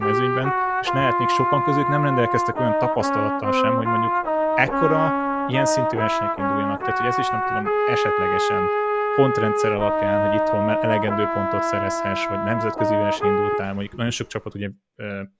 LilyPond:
\new Staff \with { instrumentName = "trombone" } { \time 4/4 \tempo 4 = 141 g'4 fis'4 f'2~ | f'2 dis'4 cis'4 | c'4 f'4 dis'4 cis'4~ | cis'4 dis'4 e'4 cis'4 |
fis'2 gis'2~ | gis'2. dis'4~ | dis'2 e'2~ | e'2 dis'4 gis'4 | }